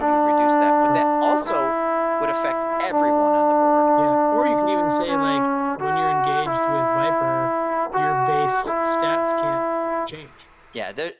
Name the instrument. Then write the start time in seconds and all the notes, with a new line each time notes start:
trombone
0.00 D4
1.46 E4
2.90 D4
5.06 C#4
5.79 F#4
6.45 E4
7.93 F#4
8.66 E4